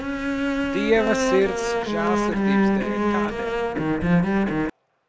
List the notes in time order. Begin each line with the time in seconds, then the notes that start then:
0.00 C#4
0.96 C4
1.42 A#3
1.86 G#3
2.33 G3
2.83 G#3
3.29 A#3
3.78 D#3
4.02 F3
4.23 G3
4.49 D#3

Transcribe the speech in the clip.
Dieva sirds žēlsirdības dēļ, tādēļ.